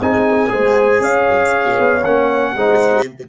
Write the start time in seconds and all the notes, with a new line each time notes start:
0.00 C4 D#4 G#4 G#5
0.48 G#3 G#4 C5
1.00 C#4 C#5 F5
1.79 B3
2.04 A#3 C#4 F#5
2.55 G#3 D#4 C5